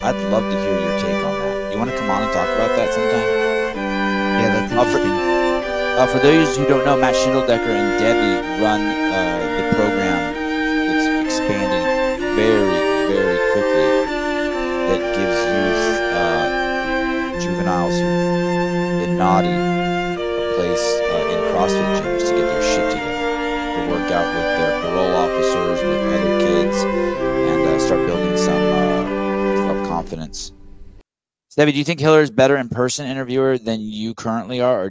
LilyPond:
<<
  \new Staff \with { instrumentName = "violin" } { \time 4/4 \tempo 4 = 64 d''2 e''4 fis''4 | g''4 a''4 g''4 dis''4 | f''4 g''4 f''4 g''4 | a''4 ais''4 a''2 |
g''2~ g''8 a''4.~ | a''8 f''4 d''4. dis''8 f''8~ | f''4. g''4 dis''4 d''8~ | d''8 c''4. d''4 b'4 | }
  \new Staff \with { instrumentName = "violin" } { \time 4/4 b'2 c''2 | b'4 d''2 c''4 | ais'1 | c''4 d''4 c''4 d''4~ |
d''2 c''2~ | c''4. ais'2 c''8~ | c''8 ais'4 d''4. c''4 | b'4 g'4 a'4 g'4 | }
  \new Staff \with { instrumentName = "viola" } { \time 4/4 g'2. a'4 | d'4 f'4 g'2 | f'4 dis'4 ais4 dis'4~ | dis'4 f'8 g'8 a'8 g'8 f'4~ |
f'2 e'8 f'4.~ | f'2~ f'8 g'4 f'8 | dis'8 d'2 g'4 f'16 e'16 | f'8 g'16 f'16 e'4 d'2 | }
  \new Staff \with { instrumentName = "cello" } { \time 4/4 g2 c'8 b8 a4 | g4 d'8 c'8 b4 c'4 | d'4 dis'4 d'4 dis'4 | c'4 d'8 dis'8 f'8 dis'8 d'8 c'8 |
ais8 a8 ais8 c'4 f4.~ | f4. ais4 a8 g8 a8~ | a8 ais4 b4 c'4 g8~ | g4 c4 fis4 g4 | }
>>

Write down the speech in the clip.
I'd love to hear your take on that. Do you want to come on and talk about that sometime? Yeah, that's interesting. Uh, for, uh, for, those who don't know, Matt Schindeldecker and Debbie run uh, the program that's expanding very, very quickly that gives youth, uh, juveniles who've been naughty a place uh, in CrossFit gyms to get their shit together, to mm. work mm-hmm. out with their parole officers, with other kids, and uh, start building some uh, self confidence. Stevie, do you think Hiller is better in person interviewer than you currently are, or